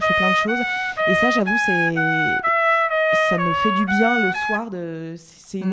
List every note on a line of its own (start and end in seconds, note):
0.00 0.47 D#5
0.47 0.95 F#5
0.96 1.45 D#5
1.45 1.93 G#5
1.95 2.43 F#5
2.43 2.89 E5
2.89 3.38 D#5
3.38 3.86 C#5
3.87 4.34 F#5
4.34 4.58 G#5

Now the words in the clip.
je fais plein de choses. Et ça, j'avoue, c'est ça me fait du bien le soir de c'est une mm.